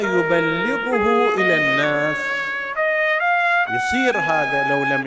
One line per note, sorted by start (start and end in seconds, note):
0.02 0.92 A#4
0.92 1.37 G#4
1.37 1.83 D#5
1.83 2.74 C#5
2.75 3.20 D#5
3.20 3.65 F5
3.66 4.12 F#5
4.12 5.03 G#5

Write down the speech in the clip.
يبلغه إلى الناس يصير هذا لو لم